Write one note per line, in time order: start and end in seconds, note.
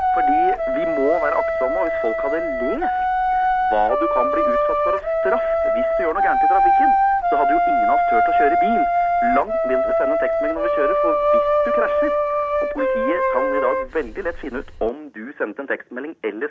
0.00 0.56 F#5
0.57 2.78 E5
2.78 3.88 F#5
3.88 4.99 D5
5.02 6.13 E5
6.13 7.21 G5
7.21 9.43 F5
9.45 10.55 E5
10.55 12.76 D5
12.76 13.87 C5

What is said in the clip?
Fordi vi må være aktsomme. Og hvis folk hadde lest hva du kan bli utsatt for av straff hvis du gjør noe gærent i trafikken, så hadde jo ingen av oss turt å kjøre bil. Langt mindre sende en tekstmelding når vi kjører, for hvis du krasjer Og politiet kan i dag veldig lett finne ut om du sendte en tekstmelding eller